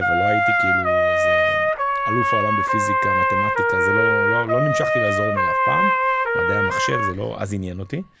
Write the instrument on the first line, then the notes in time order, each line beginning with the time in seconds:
trumpet
0.00 F5
0.84 D#5
1.77 C#5
2.67 C5
3.55 A#4
4.48 D#5
5.36 C5
6.25 A#4
6.70 C5
6.90 C#5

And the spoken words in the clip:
אבל לא הייתי כאילו איזה אלוף העולם בפיזיקה מתמטיקה זה לא לא לא נמשכתי לאזורים האלה אף פעם מדעי המחשב זה לא אז עניין אותי.